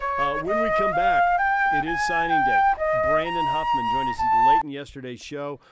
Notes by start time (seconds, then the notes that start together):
0.00 C#5
0.46 D#5
0.92 F5
1.37 G5
1.85 G#5
2.29 G5
2.77 D#5
3.23 A#5
4.17 A5